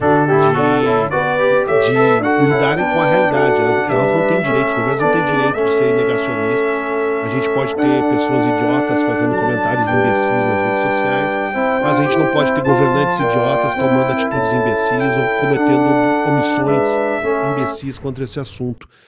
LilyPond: <<
  \new Staff \with { instrumentName = "trumpet" } { \time 4/4 \tempo 4 = 108 a'2 d''4 e''4 | fis''4 g''4 fis''4 e''4~ | e''4 d''4 e''2~ | e''2 fis''2~ |
fis''8. a''4 g''2~ g''16~ | g''2~ g''8. a''4 g''16~ | g''4.~ g''16 a''4~ a''16 g''4 | fis''2 e''2 | }
  \new Staff \with { instrumentName = "horn" } { \time 4/4 fis'8 g'8 a'4 b'4 cis''8 b'8 | a'4 b'4 fis'4 b'4 | a'4. gis'8 a'2~ | a'1~ |
a'4.~ a'16 b'2~ b'16~ | b'8. c''2. d''16~ | d''8. c''8. ais'16 a'2~ a'16~ | a'2 b'4 a'4 | }
  \new Staff \with { instrumentName = "trombone" } { \time 4/4 d'8 e'8 fis'8 e'8 fis'8 g'4 a'8 | fis'8 e'8 d'2. | cis'4 d'4 cis'2~ | cis'2 d'2~ |
d'1~ | d'8. e'8 f'8 g'8 e'8 f'4~ f'16~ | f'8. e'2.~ e'16 | d'2. cis'4 | }
  \new Staff \with { instrumentName = "tuba" } { \time 4/4 d4 d'8 cis'8 b4 a4 | d'8 cis'8 b4 a4 g4 | a4 b4 a2~ | a2 d'2~ |
d'8. fis4 g2~ g16~ | g8. c'8 d'8 e'8 c'8 f'8 f8 ais16~ | ais8. c'4 cis'2~ cis'16 | d'2 gis4 a4 | }
>>